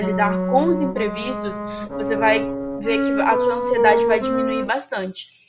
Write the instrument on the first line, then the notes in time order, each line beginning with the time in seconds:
bassoon
0.00 F#3
0.94 G#3
1.88 C#3
2.82 C#4
3.27 B3
3.74 A#3
4.19 C4